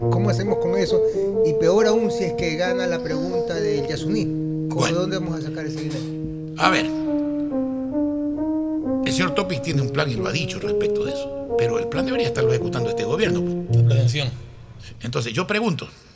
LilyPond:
\new Staff \with { instrumentName = "tuba" } { \time 4/4 \tempo 4 = 136 ais,4 ais4 a8 g8 a4 | ais2 b4 c'8 ais8 | gis8 ais8 dis2.~ | dis2. dis'4 |
d'4 c'4 d'4 dis'4 | c'4 cis'4 cis4 fis4 | gis4 cis'4 ais4 c'8 ais8 | a8 f8 ais4 f4 ais,4 | }